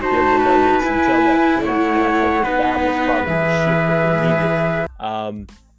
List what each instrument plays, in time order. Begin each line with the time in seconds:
0.00 cello D#4, viola F#4, trumpet C5, flute A5
0.38 trumpet B4
0.80 viola E4, cello E4, flute G#5
1.61 cello A3, trumpet C#5, flute F#5
2.43 cello B3, viola D#4, trumpet B4
3.26 cello E3, viola G#4, flute E5